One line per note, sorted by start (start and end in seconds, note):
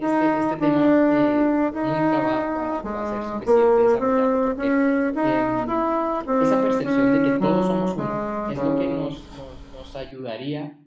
0.00 0.57 D#4
0.59 1.72 D4
1.73 2.83 D#4
2.83 3.40 G#3
3.45 3.99 A#3
3.99 4.55 C4
4.56 5.13 C#4
5.15 5.67 D#4
5.67 6.23 E4
6.26 6.83 C4
6.83 7.39 C#4
7.39 7.96 F#3
7.97 8.53 G#3
8.54 9.11 C#3